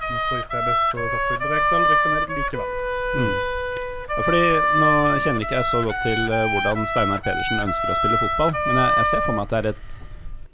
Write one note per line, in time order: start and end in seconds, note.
0.00 0.45 D#5
0.49 0.94 E5
0.96 1.39 C#5
1.39 2.27 D5
2.27 2.50 C#5
2.53 4.08 B4
4.08 5.41 D5
5.41 5.85 E5
5.88 6.30 F#5
6.30 6.74 G5
6.74 7.19 E5
7.23 7.66 F#5
7.66 8.52 E5
8.52 9.42 D5